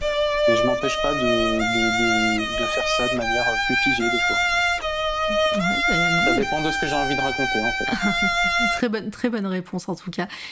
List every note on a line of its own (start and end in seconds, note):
0.01 0.81 D5
0.81 1.59 D#5
1.59 2.37 F5
2.37 3.17 D#5
3.21 3.99 G5
3.99 4.79 F5
4.81 5.60 D#5
5.60 6.40 F5
6.41 7.99 G5
7.99 8.79 F5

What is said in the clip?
mais je m'empêche pas de, de, de, de, faire ça de manière plus figée des fois. Ouais, ben non, ça dépend de ce que j'ai envie de raconter en fait. très, bonne, très bonne réponse en tout cas.